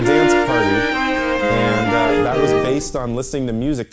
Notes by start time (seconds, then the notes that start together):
0.00 D4 F4 A#4 F5
0.45 D#4 G5
0.72 D4
0.92 C4 C5
1.17 A#3
1.39 G#3 F5
1.83 A#3 D4 A#4
2.07 G#4
2.30 D#3 A#3 G4 D#5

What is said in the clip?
dance party, and uh, that was based on listening to music